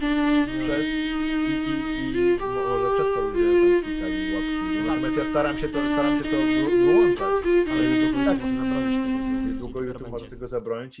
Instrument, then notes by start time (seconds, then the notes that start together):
viola
0.00 D4
0.47 D#4
2.13 F4
2.39 G4
3.34 F4
3.82 D#4
5.73 D4
6.24 D#4
6.67 F4
7.18 G4
7.44 F4
7.65 D#4
8.13 C#4
8.40 C4